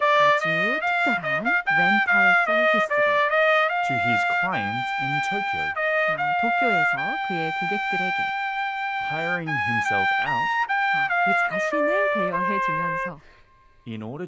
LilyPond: \new Staff \with { instrumentName = "trumpet" } { \time 4/4 \tempo 4 = 146 d''4 dis''4 f''4 dis''8 f''8 | g''4 f''4 dis''4 d''4 | dis''4 f''2 g''4~ | g''2 dis''4 f''4~ |
f''4 g''2.~ | g''2. gis''4 | g''4 ais''4 g''4 f''4 | dis''8 d''4. c''2 | }